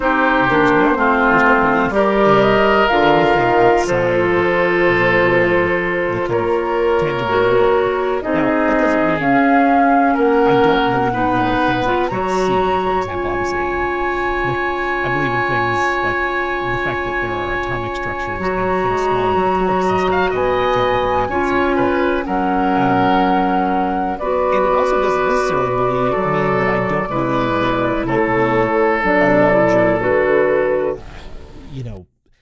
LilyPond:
<<
  \new Staff \with { instrumentName = "flute" } { \time 4/4 \tempo 4 = 62 c''2 d''8 dis''8 f''4 | c''2~ c''8 cis''4.~ | cis''8 dis''4 f''4 fis''4.~ | fis''8 ais''4 gis''2~ gis''8~ |
gis''2. ais''4~ | ais''4 gis''2 fis''4~ | fis''4 d''2.~ | d''4 cis''4 d''4 b'4 | }
  \new Staff \with { instrumentName = "oboe" } { \time 4/4 g'4 f'4 ais'2 | a'2~ a'8 ais'4.~ | ais'8 gis'2 ais'4 b'8~ | b'8 cis''2.~ cis''8~ |
cis''1~ | cis''8 dis''16 f''16 dis''4 cis''8 b'8 ais'4~ | ais'4 b'2 a'4 | b'4 a'2. | }
  \new Staff \with { instrumentName = "clarinet" } { \time 4/4 dis'8 d'8 c'4 g'4 f'4~ | f'2.~ f'8 fis'8~ | fis'8 dis'4 cis'2 dis'8~ | dis'16 f'16 fis'4 f'2~ f'8~ |
f'2. fis'4~ | fis'2 f'4 cis'4~ | cis'4 fis'2. | e'2 d'8 e'8 fis'4 | }
  \new Staff \with { instrumentName = "bassoon" } { \time 4/4 c'8 ais8 a4 g4 d8 dis8 | f2~ f8 ais4.~ | ais8 c'4 cis'4 ais4 b8~ | b8 fis4 cis'2~ cis'8~ |
cis'2. fis8 gis8 | fis4 b4 cis'4 fis4~ | fis4 b2 fis4 | gis4 a4 fis4 d4 | }
>>